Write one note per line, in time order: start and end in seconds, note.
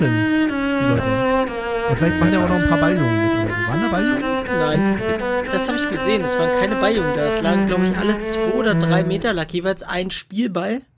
0.00 0.49 D#4
0.49 0.97 C#4
0.97 1.47 C4
1.47 1.97 A#3
1.97 2.47 D#4
2.48 2.96 D4
2.96 3.46 E4
3.50 3.72 F4
3.72 3.95 E4
3.95 4.20 D4
4.20 4.45 C4
4.46 4.71 B3
4.73 4.98 G3
4.98 5.20 A3
5.20 5.44 B3
5.46 5.69 C4
5.69 5.93 D4
5.95 6.20 C4
6.20 6.68 B3
6.68 6.93 C4
6.96 7.19 B3
7.19 7.43 A3
7.43 7.68 G3
7.70 7.95 F#3
7.95 8.20 G#3
8.20 8.69 A3
8.69 9.18 E3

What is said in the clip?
hin, die Leute. Und vielleicht In machen ja auch noch ein paar Balljungen mit oder so. Waren da Balljungen? Nein, Weiß das habe ich gesehen. Es waren keine Balljungen da. Es lagen, glaube ich, alle zwei oder drei Meter lag jeweils ein Spielball.